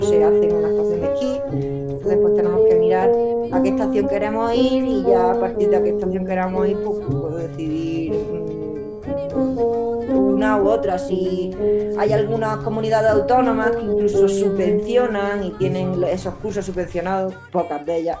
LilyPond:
\new Staff \with { instrumentName = "tuba" } { \time 4/4 \tempo 4 = 119 gis2 cis'4 cis4 | gis4 a4 ais4 c'4 | cis'4 c'4 ais4 gis4 | fis4 gis4 cis2 |
gis2 cis'8 c'8 ais4 | c'4 cis'4 fis4 gis4 | cis2 cis'8 c'8 ais8 gis8 | g4 gis2 cis4 | }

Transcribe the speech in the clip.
se hace en una estación de esquí, entonces pues tenemos que mirar a qué estación queremos ir y ya a partir de a qué estación queramos ir, pues, pues puedo decidir mm, una u otra. Si hay algunas comunidades autónomas que incluso subvencionan y tienen esos cursos subvencionados, pocas de ellas,